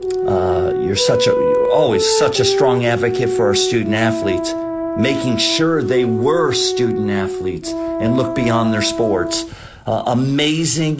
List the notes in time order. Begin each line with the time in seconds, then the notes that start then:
0.00 F#4
0.95 B4
1.90 A4
2.35 G4
2.85 F#4
3.80 E4
5.72 F#4
7.61 E4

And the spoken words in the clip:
Uh, you're such a, you're always such a strong advocate for our student athletes, making sure they were student athletes and look beyond their sports. Uh, amazing.